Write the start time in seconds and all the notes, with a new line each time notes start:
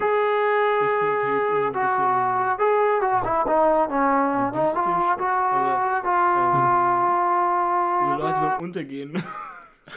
0.00 G#4
1.73 F#4
2.58 G#4
3.01 F#4
3.24 E4
3.47 D#4
3.89 C#4
4.53 D#4
4.74 F4
5.18 F#4
6.04 F4
8.20 F#4